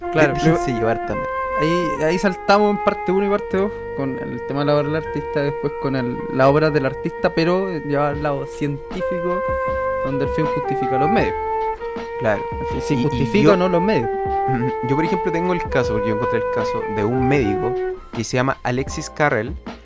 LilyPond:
\new Staff \with { instrumentName = "flute" } { \time 4/4 \tempo 4 = 107 f'2 c''4. ais'8 | gis'2 ais'2~ | ais'1~ | ais'1 |
c''2 b'4 g'4 | a'4 ais'2. | a'4 g'4 a'2 | b'2 a'8 g'8 fis'4 | }